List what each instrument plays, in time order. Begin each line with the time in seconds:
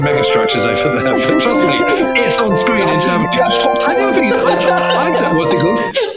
0.00 tuba A3, trombone A4, horn C5, trumpet F5
0.13 trombone E4
0.28 trombone A4
0.49 tuba B3, trombone G4, horn D5
0.99 tuba C4, horn C5, trumpet E5
1.49 tuba D4, trombone F4, trumpet F5
1.76 horn B4
1.96 tuba C4, trombone E4, horn C5, trumpet G5
2.23 tuba A#3
2.48 tuba A3, trombone F4, trumpet A5
2.76 tuba G3
2.96 tuba F3
3.25 horn D5
3.32 horn E5
3.47 tuba A#3, horn D5, trumpet G5
3.94 tuba C4, trombone E4, horn C5
4.42 tuba F3, trombone F4, trumpet A5
5.41 tuba A#3, horn D5, trumpet A#5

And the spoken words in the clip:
megastructures over there, but trust me, it's on screen in Germany. The other thing is, I, I, what's it called?